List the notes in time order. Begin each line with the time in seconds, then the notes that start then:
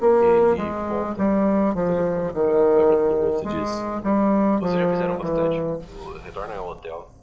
0.00 A#3
0.56 G#3
1.17 G3
1.74 F3
2.33 D#3
3.43 G#3
4.03 G3
4.60 F3
5.20 E3